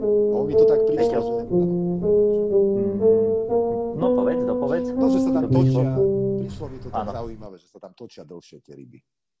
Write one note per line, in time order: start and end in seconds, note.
0.00 0.50 G#3
0.52 0.96 A3
0.96 1.46 A#3
1.51 2.00 F3
2.01 2.50 G#3
2.50 2.99 G3
2.99 3.49 A3
3.49 3.98 A#3
4.00 4.96 B3
4.96 5.45 C4
5.49 5.95 C3
5.95 6.44 G3